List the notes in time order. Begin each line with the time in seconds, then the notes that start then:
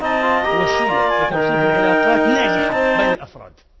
0.00 C4 D#4 D#5 A5
0.21 F4
0.43 A#3 G4 A#5
0.87 F4 D5
1.09 G#5
1.30 D#3 D#4 A#4 G5
1.75 D#4
2.42 D4
2.71 C4 C5 A5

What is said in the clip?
وسيلة لتوصيف العلاقات ناجحة بين الأفراد.